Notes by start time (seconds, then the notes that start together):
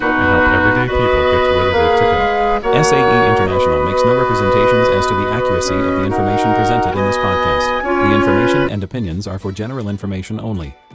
0.00 B2 D#4 F#4 B4
0.85 B3 F#4 B4 D#5
1.71 A#3 G#4 F5
2.17 G#3
2.61 A#3 F#4 C#5 F#5
3.46 B3 B4 D#5
5.64 C#4
6.08 D#4 A#4 F#5
6.92 B3 D#5 G#5
7.82 C#4 F4 C#5
8.26 B4